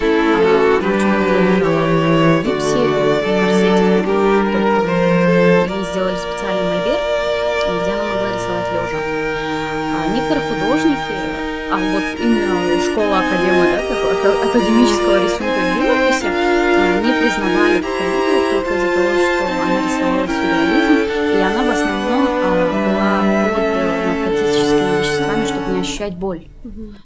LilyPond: <<
  \new Staff \with { instrumentName = "violin" } { \time 4/4 \tempo 4 = 74 a'4 b'4 cis''4 d''4~ | d''4 ais'4 c''4 d''4~ | d''2. g''4~ | g''2~ g''8 gis''8 ais''4 |
gis''4 ais''2 gis''8 g''8 | f''4 g''8 gis''8 ais''4 a''4~ | a''4 g''4 fis''2 | e''2 fis''2 | }
  \new Staff \with { instrumentName = "violin" } { \time 4/4 e'8 fis'8 g'2 fis'4 | a'4 g'8 ais'4 a'8 ais'4~ | ais'1~ | ais'1 |
dis''2 d''4 c''4 | ais'2 c''2~ | c''4 ais'8 a'4. b'4~ | b'4 a'2. | }
  \new Staff \with { instrumentName = "viola" } { \time 4/4 cis'4 d'4 e'4 a4 | d'2 f'2~ | f'2. dis'4~ | dis'2. f'4 |
dis'8 f'8 g'4 f'4 dis'4 | f'4 dis'8 f'8 g'4 f'4 | dis'4 e'4 d'2~ | d'4 cis'4 d'4 cis'4 | }
  \new Staff \with { instrumentName = "cello" } { \time 4/4 a4 g8 fis8 e4 d4 | fis4 g4 f4 ais4~ | ais2 ais,4 dis4~ | dis2 dis'4 d'4 |
c'4 ais4 gis8 ais8 c'4 | d'4 dis'4 e'4 f'4 | c'4 cis'4 d'4 b4 | g4 a4 d2 | }
>>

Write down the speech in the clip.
а, она очень долго лежала в гипсе, в корсете, прям только ей сделали специальный мольберт, где она могла рисовать лежа. А некоторые художники, а вот именно школа академа, да, как академического рисунка и живописи, а, не признавали Фриду только из-за того, что она рисовала сюрреализм, и она в основном а, была под э, наркотическими веществами, чтобы не ощущать боль. Угу.